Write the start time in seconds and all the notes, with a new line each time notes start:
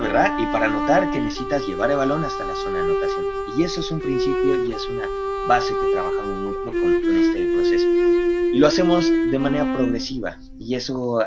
0.00 D4
1.35 G4
4.00 F#4
4.72 G4
6.72 F4
7.03 E4
7.35 F4
8.68 E4
9.38 C4